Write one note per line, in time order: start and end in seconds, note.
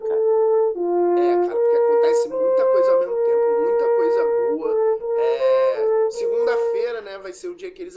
0.00 0.74 A4
0.74 1.50 F4
1.50 2.27 A#4
2.30 3.06 C5
3.06 4.60 A#4
4.61 4.99 A4
5.00 5.38 A#4
5.38 5.74 C5
5.74 6.13 A4
6.14 6.91 A#4